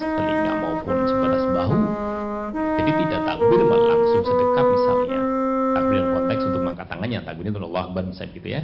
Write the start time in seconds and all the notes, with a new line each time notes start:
0.00 D#4
0.86 C4
1.68 G#3
2.52 D#4
3.38 A#3
4.23 B3
5.06 C4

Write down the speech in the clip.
telinga maupun sebatas bahu. Boleh jadi tidak takbir malah langsung sedekap misalnya takbir dalam konteks untuk mengangkat tangannya takbirnya untuk Allah Akbar misalnya gitu ya.